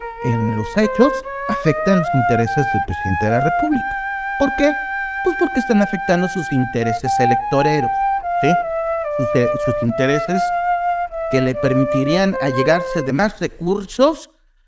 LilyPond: \new Staff \with { instrumentName = "flute" } { \time 4/4 \tempo 4 = 146 ais'2 c''4 cis''4 | dis''4 f''4 g''4 gis''4 | f''4 g''2.~ | g''1~ |
g''8 f''8 g''4 gis''4 g''4 | f''4 e''4 d''2 | e''4 f''2 e''4 | d''2 c''2 | }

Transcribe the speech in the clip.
en los hechos afectan los intereses del presidente de la República. ¿Por qué? Pues porque están afectando sus intereses electoreros, ¿sí? Sus, eh, intereses que le permitirían allegarse de más recursos